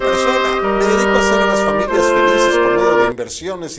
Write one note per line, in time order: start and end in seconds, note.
0.00 0.61 C4
0.00 1.86 G4
0.00 0.61 C5
0.00 1.25 D#5
0.61 1.86 G3
0.61 1.87 A#4
1.26 1.86 D5
1.86 2.50 A3
1.86 3.12 F4
1.86 2.48 C5
1.86 2.79 C5
2.48 3.12 A#3
2.48 3.11 D5
2.79 3.10 A#4